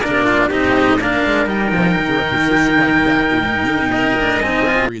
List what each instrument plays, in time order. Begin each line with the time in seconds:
0.00 cello A#3 D4, trumpet A#4, oboe D5
0.25 trumpet F4
0.48 cello C4 D#4, trumpet G4, oboe D#5
1.00 cello A#3 D4, trumpet A#4, oboe F5
1.24 cello G#3
1.46 cello G3 D#4, oboe G5
1.71 cello F3
1.98 cello D#3
3.45 cello D#4
3.91 cello A#4, trumpet D#5
4.20 cello D4
4.41 cello C4 D#4, oboe G#5
4.66 cello F4